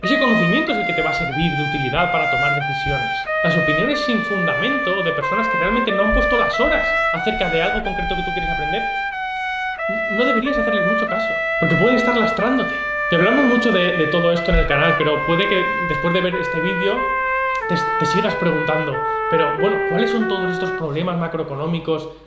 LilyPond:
\new Staff \with { instrumentName = "trumpet" } { \time 4/4 \tempo 4 = 92 dis''4 f''4 g''4 f''4 | g''4 dis''4 d''2 | c''4 d''4 e''4 fis''4 | g''2 fis''4 e''4 |
d''4 e''2 d''4~ | d''2 e''8 d''8 c''4~ | c''4 b'4 c''4 a'4 | b'4 a'4 g'4 fis'4 | }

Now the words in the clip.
Ese conocimiento es el que te va a servir de utilidad para tomar decisiones. Las opiniones sin fundamento de personas que realmente no han puesto las horas acerca de algo concreto que tú quieres aprender, no deberías hacerles mucho caso, porque pueden estar lastrándote. Y hablamos mucho de, todo esto en el canal, pero puede que después de ver este vídeo te, sigas preguntando, pero bueno, ¿cuáles son todos estos problemas macroeconómicos